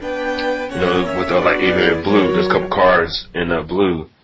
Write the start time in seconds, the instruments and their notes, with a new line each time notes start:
0.00 cello B3, viola D4, violin B4 G5
0.67 cello A#3, viola C#4, violin C#5 F#5
1.05 violin E5
1.35 cello B3, viola D4, violin F#4 D5
1.71 viola E4, violin G#4
2.04 cello F#3, viola F#4, violin A#4 C#5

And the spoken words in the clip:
you know, with the, like even blue, there's a couple cards in uh, blue